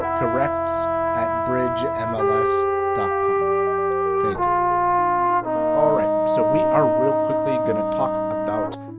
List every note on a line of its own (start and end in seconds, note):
0.00 2.17 E4
2.17 4.35 G4
4.37 5.43 F4
5.43 8.71 D#4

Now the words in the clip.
corrects at bridgemls.com. Thank you. All right, so we are real quickly going to talk about